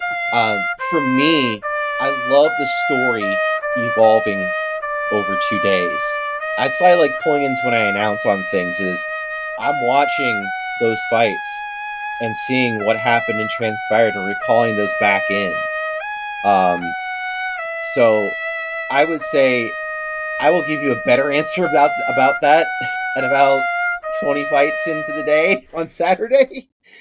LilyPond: \new Staff \with { instrumentName = "trumpet" } { \time 4/4 \tempo 4 = 75 f''4 c''4 d''4 f''4 | dis''8 d''8 dis''4 d''2 | dis''4 f''4 dis''2 | f''4 fis''4 gis''2 |
e''4 fis''4 dis''2 | gis''4 fis''4 e''2 | dis''2. f''4 | fis''4 f''4 dis''2 | }